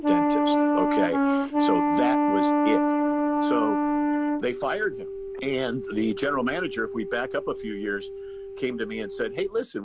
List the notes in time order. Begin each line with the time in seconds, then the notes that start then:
0.00 D4
1.09 C#4
1.49 D4
4.41 G4